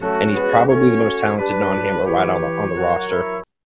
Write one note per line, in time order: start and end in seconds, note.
0.00 0.33 F#3
0.00 0.32 A3
0.00 0.67 C#4
0.00 0.68 F#4
0.32 0.69 G#3
0.32 0.67 B3
0.67 1.37 A3
0.67 1.37 C#4
0.67 1.36 F#4
0.67 1.37 C#5
1.37 1.72 G3
1.37 2.04 D4
1.37 2.06 B4
1.37 2.74 B4
1.75 2.07 F#3
2.04 2.75 E3
2.04 2.73 G4
2.04 3.44 C#5
2.74 3.44 F#3
2.74 3.10 F#4
2.74 3.43 A#4
3.11 3.44 E4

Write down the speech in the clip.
and he's probably the most talented non Hamler wide on the, on the roster